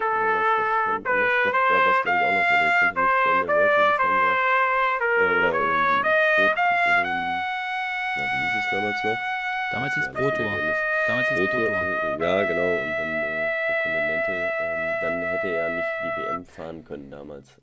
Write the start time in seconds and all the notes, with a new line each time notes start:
0.00 A4
1.05 B4
1.52 C5
2.05 F5
2.95 C5
3.47 D5
3.98 C5
5.00 A#4
5.52 C#5
6.03 D#5
6.56 F5
7.03 F#5
10.14 D#5
12.19 E5